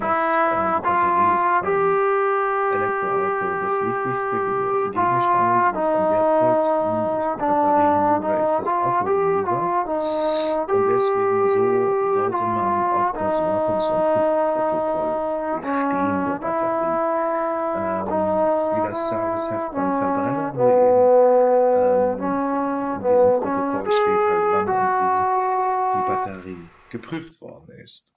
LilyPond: \new Staff \with { instrumentName = "trombone" } { \time 4/4 \tempo 4 = 73 e'4 f'4 g'2~ | g'2 f'4 dis'4~ | dis'4 d'4 dis'8 f'8 g'8 f'8 | dis'4 g'2 f'4 |
dis'2. cis'4 | e'2 dis'4 e'4 | cis'4 b2 cis'4 | b8 cis'8 gis'4 fis'2 | }